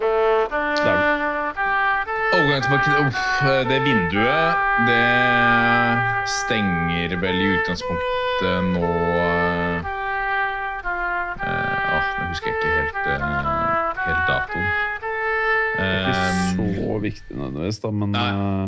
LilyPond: \new Staff \with { instrumentName = "oboe" } { \time 4/4 \tempo 4 = 116 a4 d'2 g'4 | a'4 g'4 fis'4 a'4 | g'1~ | g'2 a'4 b'4~ |
b'4 a'2 g'4~ | g'4 f'4 g'2 | a'4 g'8 f'8 e'4 fis'4 | gis'4 a'2 g'4 | }